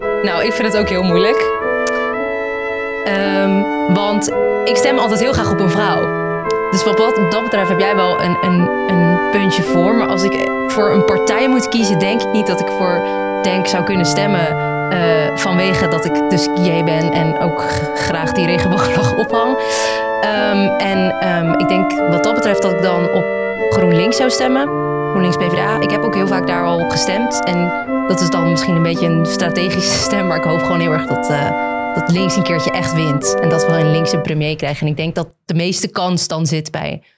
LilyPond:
<<
  \new Staff \with { instrumentName = "trumpet" } { \time 4/4 \tempo 4 = 56 e''4 cis''8 d''8 e''4 fis''4 | e''4 d''4 c''2 | d''4 e''4 fis''4 g''4~ | g''4 f''4 e''4 fis''4~ |
fis''4 gis''4 a''4 g''4 | f''4 e''2 d''4~ | d''4 g''8 f''8 e''4 d''4 | e''4 f''4 e''4 d''4 | }
  \new Staff \with { instrumentName = "horn" } { \time 4/4 b'4 a'2. | b'4 gis'4 a'2 | g'2 a'4 b'4~ | b'4 a'2.~ |
a'4 b'4 cis''4 d''8 e''8~ | e''8 d''4. cis''4 a'4~ | a'4 g'2.~ | g'1 | }
  \new Staff \with { instrumentName = "trombone" } { \time 4/4 e'2. d'4 | b4 e'2 f'4 | d'4 c'2 d'4~ | d'2 cis'4 d'4~ |
d'2 e'4 d'8 e'8 | f'8 a'8 ais'4 a'8 g'8 f'4~ | f'8 e'8 d'4 c'4 g4 | c'4 d'4 c'4 b4 | }
  \new Staff \with { instrumentName = "tuba" } { \time 4/4 gis4 a8 b8 cis'4 d'4 | gis4 e4 a2 | b4 c'4 a4 g4~ | g4 d4 a4 d'4 |
cis'4 b4 a4 b8 cis'8 | d'4 g4 a4 d4 | d'8 c'8 b4 c'4 b4 | c'4 b4 c'4 g4 | }
>>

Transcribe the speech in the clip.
Nou, ik vind het ook heel moeilijk. Ehm, want ik stem altijd heel graag op een vrouw. Dus wat dat betreft heb jij wel een, een, een puntje voor. Maar als ik voor een partij moet kiezen, denk ik niet dat ik voor Denk zou kunnen stemmen. eh, vanwege dat ik dus gay ben en ook graag die regenboogvlag ophang. Ehm, en ehm, ik denk wat dat betreft dat ik dan op GroenLinks zou stemmen. GroenLinks PvdA. Ik heb ook heel vaak daar al op gestemd. En dat is dan misschien een beetje een strategische stem. Maar ik hoop gewoon heel erg dat, eh, dat links een keertje echt wint. En dat we een linkse premier krijgen. En ik denk dat de meeste kans dan zit bij